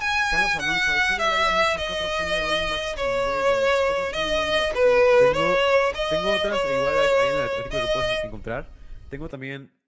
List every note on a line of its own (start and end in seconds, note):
0.00 0.59 G#5
0.59 1.18 F#5
1.18 1.77 E5
1.77 2.96 D#5
2.96 4.13 C#5
4.13 4.72 D#5
4.74 5.33 B4
5.33 5.93 C#5
5.94 6.51 D#5
6.51 7.70 C#5
7.70 8.30 D#5